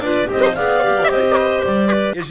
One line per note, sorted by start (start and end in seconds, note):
0.00 0.27 D4
0.00 0.25 F4
0.00 0.29 B4
0.00 0.27 D5
0.25 0.56 C4
0.25 0.52 G4
0.25 0.56 C5
0.25 0.54 D#5
0.54 1.09 B3
0.54 0.82 G#4
0.54 1.09 D5
0.54 1.07 F5
0.82 2.13 G4
1.09 1.62 C4
1.09 1.88 C5
1.09 1.62 D#5
1.63 2.13 G3
1.63 2.13 D5
1.88 2.13 B4